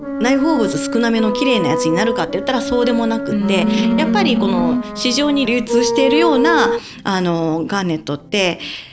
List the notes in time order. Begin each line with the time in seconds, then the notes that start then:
0.00 C#4
1.13 B3
2.26 C#4
3.39 F#3
4.54 G#3
5.67 A#3